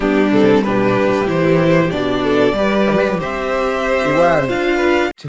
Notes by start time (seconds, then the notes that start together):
0.00 G3 B3 D4 G4
0.32 C4 A4
0.63 D4 G4 B4
1.25 E3 E4 C5
1.90 B2 D4 D5
2.23 A4
2.52 G3 G4 B4
3.20 C4 C5 E5
4.47 D4 F4 F5
4.76 B4